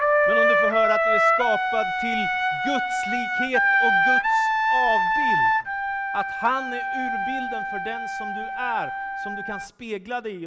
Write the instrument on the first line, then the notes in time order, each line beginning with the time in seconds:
trumpet
0.00 D5
0.72 E5
1.39 F#5
3.52 G5
4.23 A5
5.64 G5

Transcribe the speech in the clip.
Men om du får höra att du är skapad till Guds likhet och Guds avbild, att han är urbilden för den som du är, som du kan spegla dig i